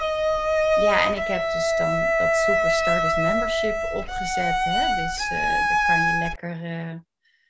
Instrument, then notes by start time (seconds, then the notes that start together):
violin
0.00 D#5
1.16 E5
4.07 F#5
5.18 G#5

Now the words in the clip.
ja, en ik heb dus dan dat Superstardust Membership opgezet. Hè? Dus uh, dan kan je lekker, uh,